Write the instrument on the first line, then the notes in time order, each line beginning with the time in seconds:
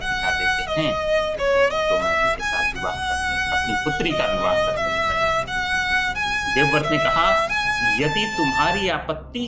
violin
0.00 F#5
0.67 D#5
1.38 C#5
1.70 D#5
2.01 E5
2.39 G#5
2.75 F#5
4.09 D#5
4.76 E5
5.47 F#5
6.14 G#5
6.83 E5
7.49 G#5
8.01 A5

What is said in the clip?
पिता देते हैं तो मैं उनके साथ विवाह करने, अपनी पुत्री का विवाह करने को तैयार हूँ। देवव्रत ने कहा, यदि तुम्हारी आपत्ति